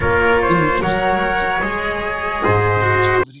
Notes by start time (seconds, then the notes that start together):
0.00 A#3 F4 A#4 C#5
0.42 C5
0.80 F#3 A#4 C#5 F#5
1.60 G#3 G#4 D#5
2.44 G#2 C5
2.81 F#4